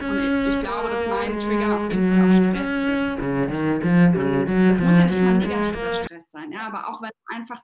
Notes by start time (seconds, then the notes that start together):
0.00 C#4
0.64 A#3
1.26 G#3
1.91 F#3
2.54 C#4
3.20 C#3
3.49 D#3
3.83 F3
4.15 C#3
4.46 F#3
4.78 F3
5.09 F#3
5.44 G#3
5.73 A#3